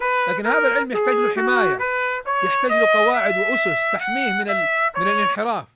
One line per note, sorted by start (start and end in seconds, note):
0.00 0.44 B4
0.44 0.89 A#4
0.93 1.36 G#4
1.36 1.78 F#4
1.78 2.23 B4
2.25 2.69 C#5
2.69 3.13 D#5
3.13 4.00 E5
4.00 4.45 F#5
4.47 4.92 E5
4.94 5.35 C#5